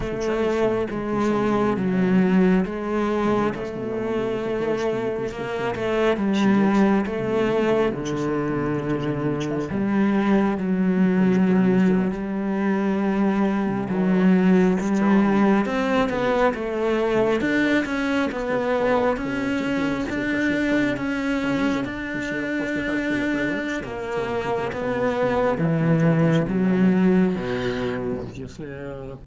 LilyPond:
\new Staff \with { instrumentName = "cello" } { \time 4/4 \tempo 4 = 68 a4 gis4 fis4 gis4 | a2 ais8 a8 g4 | a4 d2 g4 | fis4.~ fis16 g2 fis16~ |
fis8. g4 c'8 b8 a4 d'16~ | d'16 cis'8 b4 cis'4 d'4 cis'16~ | cis'8. d'2~ d'16 ais4 | b4 e4 fis4 b,4 | }